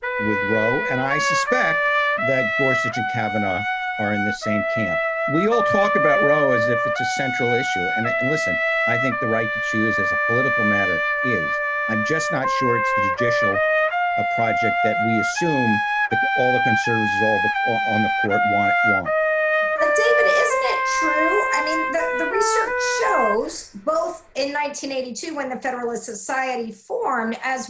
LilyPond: \new Staff \with { instrumentName = "trumpet" } { \time 4/4 \tempo 4 = 82 b'4. cis''8 d''4 e''4 | fis''2 e''4. d''8~ | d''4. fis''4. e''4~ | e''8 d''2.~ d''8~ |
d''4 c''4 d''8 dis''8 f''4~ | f''4 gis''4 g''4 gis''4 | g''4 f''4 dis''4 d''4 | c''2 b'8 a'8 b'8 c''8 | }